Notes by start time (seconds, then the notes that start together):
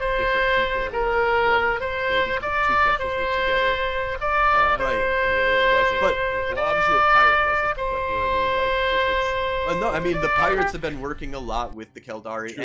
0.00 C5
0.92 A#4
1.80 C5
2.41 D5
2.99 C5
4.20 D5
4.78 C5
6.56 D5
7.77 C5
10.12 D5
10.56 G4